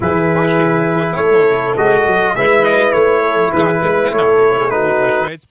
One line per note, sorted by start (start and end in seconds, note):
0.00 1.16 E3
0.00 1.77 E4
0.00 1.18 G#4
0.00 1.15 B4
1.15 1.75 A3
1.15 2.35 A4
1.15 1.74 C#5
1.76 2.06 G#3
1.76 2.36 F#4
1.76 2.35 D#5
2.06 2.35 F#3
2.35 2.92 G#3
2.35 4.70 E4
2.35 3.21 B4
2.35 2.65 E5
2.65 2.92 D#5
2.92 3.51 A3
2.92 3.51 C#5
3.21 3.50 A4
3.52 3.82 E3
3.52 3.81 G#4
3.52 4.11 B4
3.81 4.11 G#3
3.81 4.11 B4
4.11 5.28 A3
4.11 4.57 A4
4.11 4.70 C#5
4.57 4.72 G#4
4.70 5.28 D#4
4.70 5.28 F#4
4.70 5.28 B4